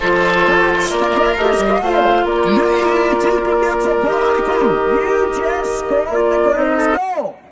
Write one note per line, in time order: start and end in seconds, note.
0.00 0.91 F3
0.00 1.37 F4
0.00 0.89 A4
0.00 0.89 C5
0.89 1.36 A#3
0.89 1.79 A#4
0.89 1.35 D5
1.36 1.57 A3
1.36 1.82 G4
1.36 1.82 D#5
1.57 1.80 G3
1.81 2.25 A3
1.81 4.06 F4
1.81 2.25 C5
1.81 2.26 F5
2.25 4.05 A#3
2.25 6.76 A#4
2.25 4.06 D5
4.06 6.09 D#3
4.06 6.09 G4
4.06 6.09 D#5
6.09 6.54 A#3
6.09 6.53 F4
6.09 6.53 D5
6.53 6.97 C4
6.53 6.97 D#4
6.53 6.97 D#5
6.77 6.97 A4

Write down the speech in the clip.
That's the greatest goal. You just scored the greatest goal.